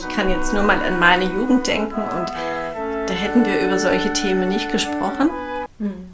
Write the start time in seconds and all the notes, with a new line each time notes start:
0.00 B2 D#4 F#4 B4
1.45 B3
1.68 A3 C#4
1.88 G#3 B3 E4 E5
2.33 E3 G#4
2.73 A3 C#4 A4
3.13 D3 D4 F#5
4.82 D4
5.03 C#4
5.24 B3 B4 G#5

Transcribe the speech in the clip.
Ich kann jetzt nur mal an meine Jugend denken und da hätten wir über solche Themen nicht gesprochen, mhm.